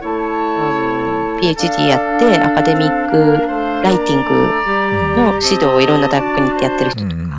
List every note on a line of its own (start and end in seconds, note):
0.00 1.55 A3
0.00 1.54 E4
0.00 1.54 C#5
0.00 1.57 A5
1.54 4.62 D4
1.54 2.70 D4
1.54 3.08 A4
1.54 3.87 F5
2.70 3.08 C4
3.08 3.49 A#3
3.08 3.47 A#4
3.47 3.83 A3
3.47 3.85 C5
3.83 4.22 A#3
3.83 5.41 D5
3.83 5.40 A#5
4.24 4.62 A3
4.64 5.41 G3
4.64 6.15 G4
5.40 6.16 C4
5.40 6.15 D#5
5.40 6.93 A5
6.15 6.93 D4
6.15 6.92 F#4
6.15 6.54 D5
6.56 6.93 C5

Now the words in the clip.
あの、PhD やって、アカデミック ライティングうんの指導をいろんな大学に行ってやってる人うんうんうとか。